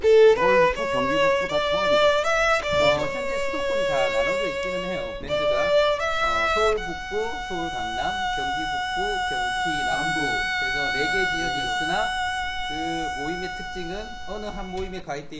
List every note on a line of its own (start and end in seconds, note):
0.02 0.36 A4
0.36 0.73 B4
0.75 1.49 C#5
1.49 2.24 D5
2.24 2.61 E5
2.62 2.98 D5
2.98 5.23 C#5
5.28 5.99 D5
5.99 6.74 E5
6.77 15.02 F#5